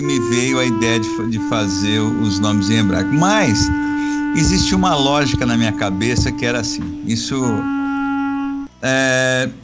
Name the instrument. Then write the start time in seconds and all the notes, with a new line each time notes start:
clarinet
0.00 F4
0.43 E4
1.32 D4
7.37 C#4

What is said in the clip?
me veio a ideia de, de fazer os nomes em hebraico. Mas existia uma lógica na minha cabeça que era assim. Isso é,